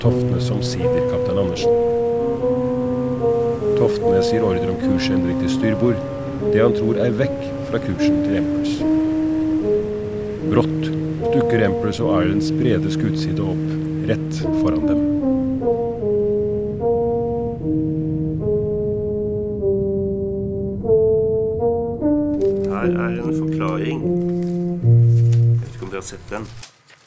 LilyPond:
\new Staff \with { instrumentName = "tuba" } { \time 4/4 \tempo 4 = 75 b,4 b4 ais4 b4 | ais8 gis8 ais4 c'4 cis'4 | gis4 cis'4 d'4 dis'4 | gis4 dis4 ais4 dis4~ |
dis2 dis'8 d'8 c'8 ais8 | gis4 ais4 dis4 gis4~ | gis8 g4. a4 ais8 d'8 | g8 f8 dis4 f4 ais,4 | }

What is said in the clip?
Toftnes som sider kaptein Andersen. Toftnes gir ordre om kursendring til styrbord, det han tror er vekk fra kursen til Empress. Brått dukker Empress og Irons brede skutside opp rett foran dem. Her er en forklaring. Jeg vet ikke om dere har sett den.